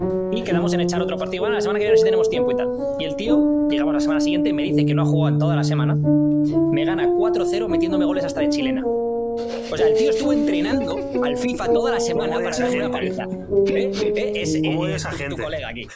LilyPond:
\new Staff \with { instrumentName = "tuba" } { \time 4/4 \tempo 4 = 129 fis4 f4 fis4 gis4 | a4 b4 cis'4 d'4~ | d'2 d2~ | d4 d'4 e'4 f'4~ |
f'8 e'8 d'8 cis'8 d'8 c'8 ais4~ | ais4 a4 d'4 cis'4 | b4 ais2 b4 | fis4 g4 gis4 dis4 | }